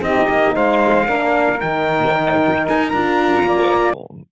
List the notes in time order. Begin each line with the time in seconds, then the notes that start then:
0.00 C4 D#4 G4 D#5
0.29 A#3
0.54 G#3 C5 F5
1.07 A#3 D4 A#4
1.58 D#3 D#4 G5
2.68 D#4 G#5
2.88 D4 F4 A#5
3.43 A#3 D5